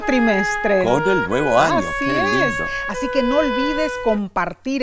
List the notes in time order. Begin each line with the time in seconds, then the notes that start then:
0.00 G#4
0.86 A#4
1.30 B4
1.70 C#5
2.92 B4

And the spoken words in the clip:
trimestre. Con el nuevo año, Así qué es. lindo. Así que no olvides compartir